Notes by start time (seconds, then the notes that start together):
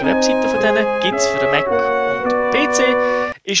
0.00 C4 D#4 C5 G#5
0.56 G#3 G#4
1.11 C#4 C#5 E5
1.65 A#3 F#4 F#5
2.18 B3 B4
2.25 D5